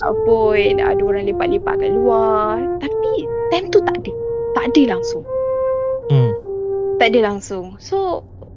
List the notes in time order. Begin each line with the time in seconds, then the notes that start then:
0.00 A4
0.40 G4
1.22 F4
1.61 G4
2.41 F4
2.82 A4
3.20 A#4
3.62 F4
4.03 A#4
5.24 C5
6.02 A#4
6.44 G4